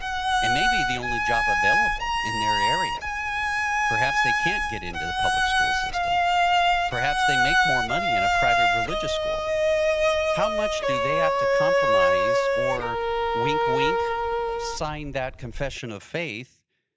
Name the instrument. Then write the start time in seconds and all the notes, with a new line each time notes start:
violin
0.00 F#5
1.02 G#5
1.99 A#5
3.00 G#5
4.93 F#5
5.93 F5
6.91 F#5
7.88 F5
8.89 D#5
10.82 C#5
12.80 A#4